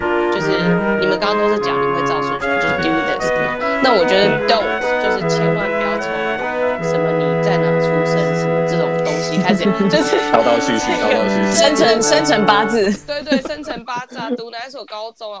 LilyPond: <<
  \new Staff \with { instrumentName = "trumpet" } { \time 4/4 \tempo 4 = 150 ais'2. c''4 | cis''2 f''4 fis''4 | dis''4 e''4 fis''4 gis'8 fis''8~ | fis''4 e''2 fis''4~ |
fis''8 e''2.~ e''8~ | e''1~ | e''4 fis''2. | e''2 fis''2 | }
  \new Staff \with { instrumentName = "clarinet" } { \time 4/4 f'4 g'8 gis'8 ais'4 gis'4~ | gis'2 cis''2 | b'4. ais'8 b'4. cis''8 | b'8 a'8 gis'4 b'4 cis''4 |
b'4 gis'2.~ | gis'1 | a'2. b'4~ | b'4 a'2. | }
  \new Staff \with { instrumentName = "trombone" } { \time 4/4 d'4 dis'2. | f'2 gis'4 fis'4~ | fis'4 e'4 dis'4 e'4 | dis'4 b4 e'2 |
dis'4 b2.~ | b1 | cis'4 d'2.~ | d'4 cis'4 d'4 cis'4 | }
  \new Staff \with { instrumentName = "cello" } { \time 4/4 ais4 dis8 f8 g8 dis8 gis4 | cis2 cis'8 b8 ais4 | b4 cis'4 b8 a8 gis8 a8 | b4 e4 gis4 a4 |
b4 e2.~ | e1 | a4 d'4 cis'4 b8 a8 | g4 a4 d2 | }
>>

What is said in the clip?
就是你们刚刚都是讲你们会照顺序啊，就是 do this 嘛。嗯嗯、那我觉得 don't、嗯、就是千万不要从。什么你在哪出生？什么这种东西开始就是叨叨絮絮，叨叨絮絮，生辰生辰八字，对对，生辰八字啊，读哪一所高中啊？